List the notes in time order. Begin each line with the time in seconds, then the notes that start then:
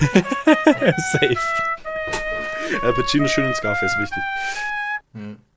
0.00 B4
0.23 C#5
0.46 D#5
0.70 E5
0.78 D#5
0.91 F#5
1.34 E5
1.84 D#5
2.72 C#5
3.18 D#5
3.62 F5
4.10 G5
4.54 G#5